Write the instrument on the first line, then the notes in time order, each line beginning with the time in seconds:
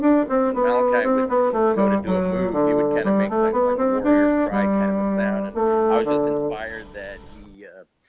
bassoon
0.00 D4
0.28 C4
0.53 B3
1.02 C4
1.28 B3
1.52 A3
1.75 G3
2.05 F#3
2.51 D3
3.04 G3
3.28 A3
3.52 B3
3.77 C4
4.03 D4
4.51 G3
5.54 A3
6.03 D3